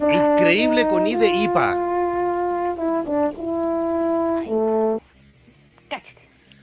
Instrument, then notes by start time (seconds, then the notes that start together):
horn
0.00 D4
0.55 D#4
1.11 F4
2.77 E4
3.06 D4
3.37 E4
4.45 A3